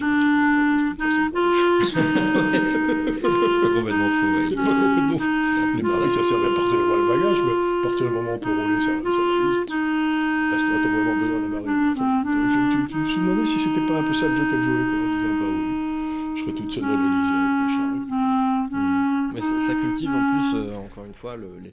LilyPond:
\new Staff \with { instrumentName = "clarinet" } { \time 4/4 \tempo 4 = 93 d'4. dis'8 f'4 dis'4~ | dis'4 f'4 dis'4 cis'4 | dis'4 f'2.~ | f'4 dis'4 f'4 dis'4~ |
dis'2 d'8 c'8 d'4 | dis'1~ | dis'2 cis'2 | c'4 cis'4 dis'4 cis'4 | }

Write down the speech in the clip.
Je m'étais dit, ah bah oui, c'est une façon de voir les choses. c'est pas complètement faux. Pas complètement faux. Les maris, ça. servait à porter les bagages, mais à partir du moment où on peut rouler sa, sa valise, a-t-on vraiment besoin d'un mari mais enfin, je, me suis demandé si c'était pas un peu ça le jeu qu'elle jouait, quoi, en disant, bah oui, je serais toute seule à l'Elysée avec mes chats, et puis... Mhm. Mais ça cultive en plus, euh, encore une fois,